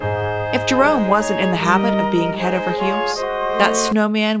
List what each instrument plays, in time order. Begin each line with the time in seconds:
0.00 double bass G#2, trombone D#4, flute G#4, clarinet C5
0.82 double bass G#3
1.19 clarinet C#5
1.54 double bass G3, flute A#4, clarinet D#5
2.36 double bass G#3, flute G#4, clarinet C5
2.77 trombone F4, clarinet C#5
3.13 trombone F#4, flute C5, clarinet D#5
3.53 double bass A3